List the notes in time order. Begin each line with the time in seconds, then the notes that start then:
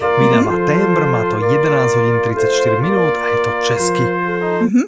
0.00 A#3 F4 A#4 D5
0.47 F3 A4 C5
1.37 A#3 A#4 D5
2.34 A3 C5
2.80 A#3 A#4 D5
3.76 F3 C5
4.24 A4
4.40 D#4